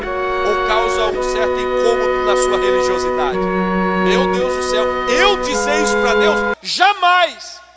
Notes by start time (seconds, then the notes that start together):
0.00 A#3 F#4 C#5 F#5
1.13 B3 B4 D#5
3.30 F#3 A#4 C#5
4.38 B3 B4 D#5
5.48 G#3 G#4 F5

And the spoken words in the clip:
Ou causa um certo incômodo na sua religiosidade? Meu Deus do céu, eu dizer isso para Deus? Jamais!